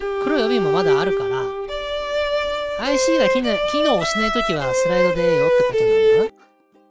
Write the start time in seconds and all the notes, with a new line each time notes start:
0.00 G4
1.68 D5
2.84 C5
3.44 D5
3.99 E5
4.61 C5
5.15 B4
5.72 A4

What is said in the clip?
黒い帯もまだあるから、IC が機 能をしないときはスライドでええよってことなのかな